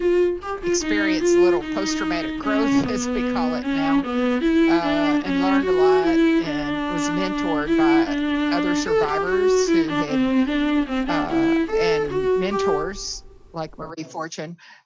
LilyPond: \new Staff \with { instrumentName = "viola" } { \time 4/4 \tempo 4 = 149 f'4 g'8 f'8 dis'4 f'4 | dis'2 cis'4 b4~ | b4 cis'4 b4 e'4 | d'4 cis'4 fis'4 e'4 |
d'2. e'4 | d'2 a'8 g'8 fis'4 | e'8 d'8 c'4 d'4 c'8 d'8 | e'4 a'4 fis'4 g'4 | }